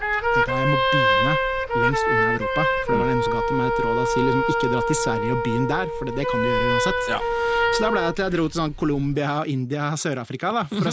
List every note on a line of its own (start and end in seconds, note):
0.00 0.22 G#4
0.22 0.46 A#4
0.47 1.67 C5
1.68 1.91 A#4
1.91 2.39 A4
2.40 2.86 C5
2.86 6.22 A#4
6.22 7.18 B4
7.19 8.15 A#4